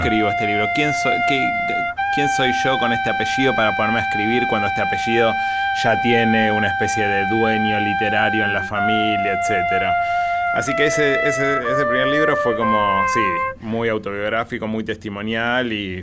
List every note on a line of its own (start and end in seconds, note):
0.00 1.94 F5
1.96 8.74 G5
8.74 10.66 F5
10.66 11.63 E5
11.63 12.60 D5
12.60 13.57 C5